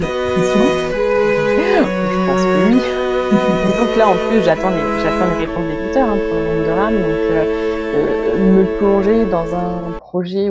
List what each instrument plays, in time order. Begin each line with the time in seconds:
0.01 cello B3, viola F#4, violin B4 D#5
0.89 cello G#3, viola G#4, violin B4
1.80 cello F#3, viola F#4, violin C#5
2.27 violin A#4
2.72 cello B3, violin B4 D#5
3.60 cello A3
4.54 cello G#3, viola E4, violin E5
5.45 cello A3, violin A4 C#5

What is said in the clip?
la pression? Je pense que oui. Disons que là, en plus, j'attends les, j'attends les réponses d'éditeurs hein, pour Le Monde de Ram, donc euh, euh, me plonger dans un projet